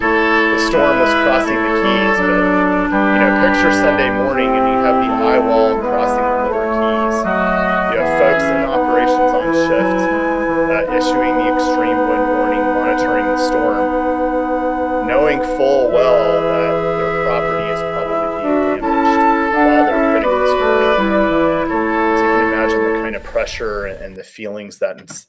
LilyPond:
<<
  \new Staff \with { instrumentName = "flute" } { \time 4/4 \tempo 4 = 83 cis''4 e''4 cis''4 d''4 | b'2 g'4 a'4 | b'4 cis''4 dis''4 e''4 | fis''4 gis''2 fis''4~ |
fis''1~ | fis''2 e''2~ | e''2 a''4 fis''8 e''8 | d''2 cis''2 | }
  \new Staff \with { instrumentName = "oboe" } { \time 4/4 a'4 b'4 a'2 | g'2 e'2~ | e'2 fis'4 gis'4 | b'1~ |
b'1~ | b'1~ | b'2 a'2 | b'2 a'2 | }
  \new Staff \with { instrumentName = "clarinet" } { \time 4/4 e'2. d'4~ | d'2 c'2 | b4 a2 b8 cis'8 | dis'4 e'2 dis'4~ |
dis'1~ | dis'2 gis'2~ | gis'4. fis'8 e'4 d'8 e'8 | fis'4 e'2. | }
  \new Staff \with { instrumentName = "bassoon" } { \time 4/4 a4 gis4 a8 g8 fis4 | g4 g,4 c'4 a4 | gis4 a4 fis4 e4 | b4 e8 fis8 gis8 e8 b4~ |
b1~ | b2 e2~ | e4 e'8 d'8 cis'4 d'8 cis'8 | b8 a8 g8 e8 a2 | }
>>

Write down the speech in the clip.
the storm was crossing the keys but you know picture sunday morning and you have the eye wall crossing the lower keys you have folks in operations on shift uh, issuing the extreme wind warning monitoring the storm knowing full well that their property is probably being damaged while they're putting this warning out so you can imagine the kind of pressure and the feelings that